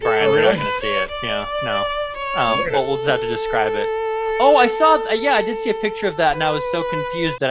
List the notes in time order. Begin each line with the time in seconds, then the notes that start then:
0.01 A4
0.56 B4
0.81 C#5
1.08 D5
2.14 C#5
2.68 A4
6.32 B4